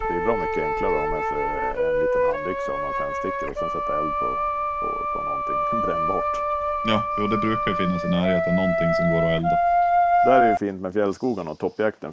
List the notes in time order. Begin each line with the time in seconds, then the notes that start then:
0.00 A4
1.75 B4
2.32 C#5
3.55 D5
8.21 E5
9.42 F5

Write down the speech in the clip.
Det är bra mycket enklare att ha med sig en liten handyxa och några tändstickor och sen sätta eld på, på, på någonting brännbart. Ja, jo det brukar ju finnas i närheten någonting som går att elda. Där är det ju fint med fjällskogarna och toppjakten.